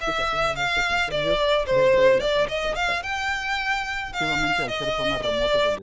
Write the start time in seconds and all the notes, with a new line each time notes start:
0.00 E5
0.55 F5
1.10 D5
1.66 C5
2.20 D5
2.48 D#5
2.75 F5
3.02 G5
4.13 F5
4.68 D#5
5.22 D5